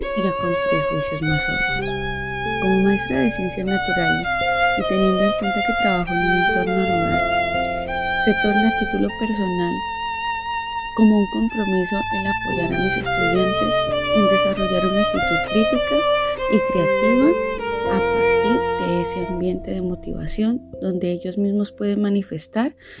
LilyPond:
\new Staff \with { instrumentName = "violin" } { \time 4/4 \tempo 4 = 99 cis''2 fis''4 gis''4~ | gis''2 fis''4 f''4 | dis''4 f''4 g''4 f''4~ | f''4 g''2 ais''4~ |
ais''2. a''4~ | a''4 g''8 f''8 dis''4 d''4 | dis''4 f''8 dis''8 d''4 c''4~ | c''4 ais'2. | }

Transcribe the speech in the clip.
y a construir juicios más sólidos. Como maestra de ciencias naturales y teniendo en cuenta que trabajo en un entorno rural, se torna a título personal como un compromiso el apoyar a mis estudiantes en desarrollar una actitud crítica y creativa a partir de ese ambiente de motivación donde ellos mismos pueden manifestar